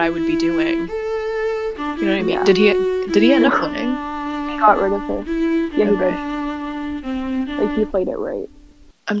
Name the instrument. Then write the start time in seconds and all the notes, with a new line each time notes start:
viola
0.00 E4
0.88 A4
1.77 D4
1.97 E4
2.20 F#4
3.09 E4
3.50 D4
5.26 E4
5.71 D4
7.03 C4
7.46 D4